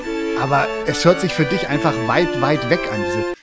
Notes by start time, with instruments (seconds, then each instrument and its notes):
0.00 cello C#4, viola E4, violin A4 A5
0.44 cello A3, viola A4, violin C#5
0.85 cello D4, violin D5 F#5
1.07 cello C#4
1.26 cello B3, viola B4, violin G5
1.69 cello A3, viola E4, violin C#5 A5
2.10 cello D4, viola F4, violin D5
2.52 cello E4, viola G4, violin G5
2.75 violin C5
2.91 cello F4, viola F4, violin A5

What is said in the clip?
aber es hört sich für dich einfach weit, weit weg an, diese